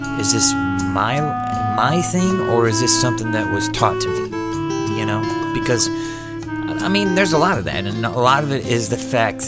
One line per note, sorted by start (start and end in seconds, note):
0.00 1.05 C#4
1.07 2.14 B3
2.15 2.66 F#4
2.66 3.20 E4
3.20 3.74 D#4
3.74 4.28 F#4
4.29 6.43 E4
6.43 7.50 D#4